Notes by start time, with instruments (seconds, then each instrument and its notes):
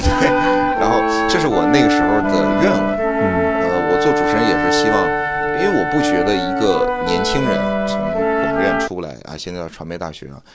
0.00 bassoon B3, clarinet D4, oboe B4, flute G5
0.73 bassoon A3, clarinet E4, oboe C#5
1.48 bassoon D4, clarinet D4, oboe A4, flute F#5
2.22 bassoon G3, oboe B4, flute E5
2.97 bassoon A3, clarinet C#4, oboe A4
3.69 bassoon D3, clarinet D4, flute F#5
5.94 bassoon D4
6.31 bassoon C#4
6.68 bassoon B3, oboe B4
7.04 bassoon A3
7.42 bassoon G3, flute E5
8.12 bassoon A3, clarinet C#4, oboe A4
8.54 oboe G4